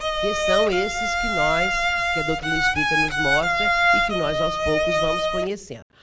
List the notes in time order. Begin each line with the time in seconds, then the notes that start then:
0.00 D#5
0.71 F5
2.42 F#5
2.75 G#5
3.11 F#5
3.42 F5
4.09 D#5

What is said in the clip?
que são esses que nós, que a doutrina espírita nos mostra e que nós aos poucos vamos conhecendo.